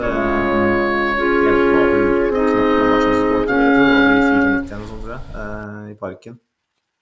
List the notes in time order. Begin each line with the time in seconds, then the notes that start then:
0.00 C#3 G#3 F4 C#5
1.16 C#4 F4 G#4
2.29 C4 D#4 D#5
3.46 C#4 F5